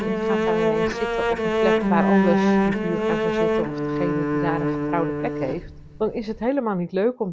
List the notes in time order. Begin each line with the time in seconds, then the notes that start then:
0.00 A3
0.91 A#3
1.37 A3
1.81 G3
2.73 A3
3.64 D3